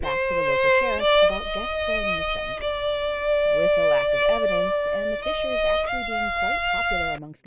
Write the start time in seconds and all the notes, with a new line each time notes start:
0.03 C5
0.99 D5
1.29 D#5
2.61 D5
5.21 D#5
5.86 F5